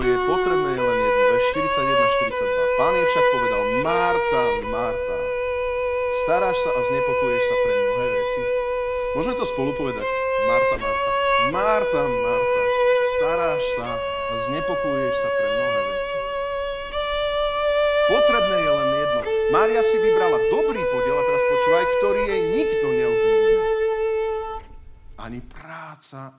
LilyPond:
\new Staff \with { instrumentName = "violin" } { \time 4/4 \tempo 4 = 78 fis'4 b'4 cis''4 b'4~ | b'4 ais'4 b'2~ | b'1~ | b'4 c''4 cis''4 b'4~ |
b'2 cis''2~ | cis''2 d''2~ | d''4 a'2 b'4~ | b'4 a'2. | }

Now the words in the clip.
je potrebné je len jedno. Verš 41-42. Pán je však povedal, Marta, Marta, staráš sa a znepokuješ sa pre mnohé veci? Môžeme to spolu povedať? Marta, Marta. Marta, Marta, staráš sa a znepokuješ sa pre mnohé veci. Potrebné je len jedno. Mária si vybrala dobrý podiel, a teraz počúvaj, ktorý jej nikto neodníme. Ani práca